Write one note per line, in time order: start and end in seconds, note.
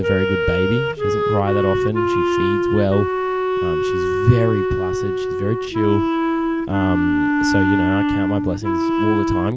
0.00 0.95 A#4
0.96 1.42 G#4
1.42 1.90 F#4
1.91 2.87 F4
2.87 5.71 F#4
5.71 6.67 E4
6.68 8.58 D4
8.61 9.52 E4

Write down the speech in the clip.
a very good baby. She doesn't cry that often. She feeds well. Um, she's very placid. She's very chill. Um, so you know, I count my blessings all the time